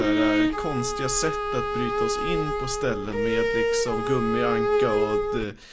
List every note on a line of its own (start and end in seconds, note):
0.00 0.51 D#4
0.52 3.08 G#4
3.12 3.87 A#4
3.87 5.41 G#4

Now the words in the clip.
här äh, konstiga sätt att bryta oss in på ställen med liksom gummianka och äh,